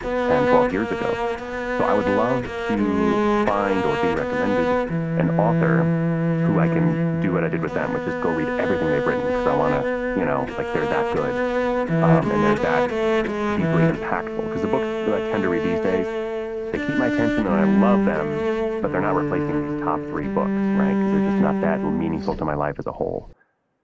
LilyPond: \new Staff \with { instrumentName = "cello" } { \time 4/4 \tempo 4 = 86 b4 ais4 b4. ais8 | gis4 ais4 b4 e4~ | e2. b4~ | b2. ais4 |
b4 e8 gis8 b8 a8 gis8 e8 | a1 | d'4 g4 a4 d4~ | d4 g2. | }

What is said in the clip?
10, 12 years ago. So I would love to find or be recommended an author who I can do what I did with them, which is go read everything they've written because I want to, you know, like they're that good um, and they're that deeply impactful. Because the books that I tend to read these days, they keep my attention and I love them, but they're not replacing these top three books, right? Because they're just not that meaningful to my life as a whole,